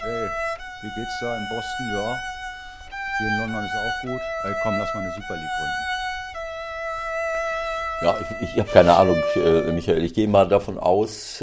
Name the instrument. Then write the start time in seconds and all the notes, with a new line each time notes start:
violin
0.00 E5
0.59 F#5
2.91 G5
3.48 F#5
4.06 E5
5.19 F#5
6.34 E5
8.66 D5